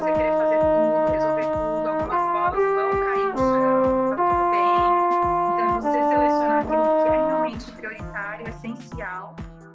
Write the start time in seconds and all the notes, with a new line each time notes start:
0.00 D#4
2.11 F4
2.53 G4
3.34 C4
4.17 F4
5.82 D4
6.68 D#4